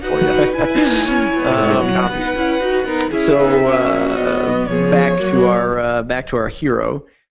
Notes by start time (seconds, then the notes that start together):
0.00 D#4 F#4 B4 F#5
0.53 E4 G#5
0.83 D#4
1.04 C#4 C#5
1.35 B3
1.55 A3 F#5
1.81 F#3
2.08 B3 D#4 B4
2.35 C#4 E4
2.60 D#4 F#4
2.84 B3 D#4 A#4
3.10 C#4 E4 G#4 E5
3.37 B3 D#4
3.64 A#3 C#4 F#4
4.15 B3 D#5
4.66 F3 G#4 C#5
5.18 F#3 A#3 F#4